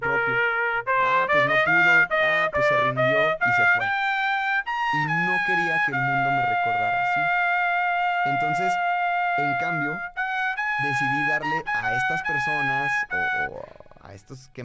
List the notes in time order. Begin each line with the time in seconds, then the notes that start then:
0.01 A#4
0.86 C5
1.28 D5
1.48 D#5
1.66 F5
2.10 D#5
2.53 D5
2.95 D#5
3.40 F5
3.79 G5
4.65 A#5
5.07 G#5
5.91 F5
10.15 F#5
10.56 G#5
11.41 A#5
11.65 G#5
11.83 F#5
12.24 G#5
13.09 F#5